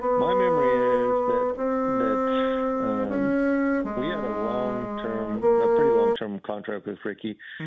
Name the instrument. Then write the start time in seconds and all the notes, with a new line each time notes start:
bassoon
0.00 B3
1.56 C4
3.08 C#4
3.84 G#3
5.41 A#3